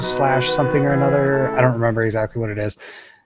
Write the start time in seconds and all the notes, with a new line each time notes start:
0.00 B2 D#4 F#4 B4
0.43 D#3 B3
0.86 E3 E4 G#4
1.29 C#3 A3 A4